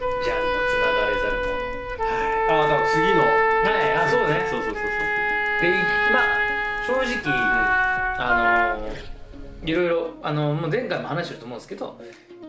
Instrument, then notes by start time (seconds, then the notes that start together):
oboe
0.00 B4
1.98 A4
4.73 G#4
7.24 F#4
8.27 F4